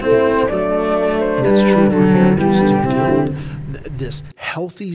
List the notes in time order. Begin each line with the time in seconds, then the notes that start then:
0.00 A3 C4 E4 C5
0.48 F#3 A3 D4 D5
1.19 C5
1.41 G3 B4
1.88 D3 F#3 A4
2.10 C4
2.36 E3 G3 B3 G4
2.58 D3
2.82 C3 C4 E4
3.07 D3